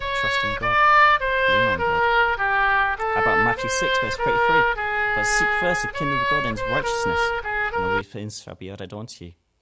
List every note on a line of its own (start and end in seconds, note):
0.00 0.59 C#5
0.61 1.20 D5
1.20 1.78 C5
1.78 2.37 A#4
2.37 2.97 G4
2.98 3.57 A4
3.57 4.16 C5
4.18 4.76 A#4
4.76 5.93 G#4
5.93 6.53 C#5
6.56 6.82 C5
6.82 7.42 A#4
7.43 7.72 G#4
7.72 8.01 A#4